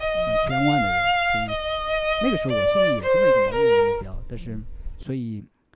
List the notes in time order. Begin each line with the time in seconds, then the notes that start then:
0.00 D#5
0.50 F5
1.47 D#5
2.49 D5
3.03 C5
3.51 A#4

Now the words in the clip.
上千万的人，所以那个时候我心里有这么一个朦胧的目标，但是所以。